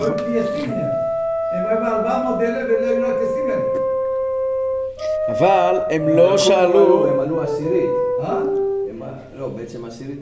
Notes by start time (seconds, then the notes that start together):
0.00 D5
0.68 E5
2.67 C5
4.97 D#5
5.97 D5
6.64 C5
7.28 B4
7.44 A4
7.61 B4
8.27 G4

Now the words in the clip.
היו פי עשרים מהם. הם היו בארבע מאות אלף ולא היו רק עשרים אלף. אבל הם לא שאלו, הם עלו עשירית. אה? לא, בעצם עשירית